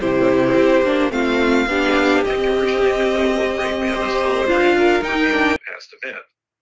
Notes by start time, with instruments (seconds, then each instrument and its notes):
0.00 cello C3, viola E4, violin G4 C5
0.54 cello C4
0.83 cello A#3, viola D4
1.10 cello A3, viola C4, violin F4 F5
1.66 cello B3, viola D4, violin G4
2.24 viola C4, cello C4, violin D#5
3.91 viola G4, violin C5
4.46 cello D4, viola F4, violin F5
4.77 violin A#4
5.01 viola D#4, cello D#4, violin G5
5.32 viola D4